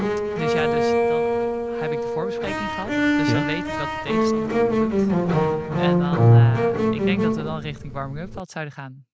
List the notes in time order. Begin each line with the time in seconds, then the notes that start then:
0.00 G#3
0.37 A#3
2.46 D#4
2.87 D4
3.65 D#4
4.08 A3
4.51 A#3
4.70 A3
4.90 G3
5.10 F3
5.32 D#3
5.74 F3
6.16 A#2
6.54 A#3
6.77 A3
6.98 G3
7.17 A3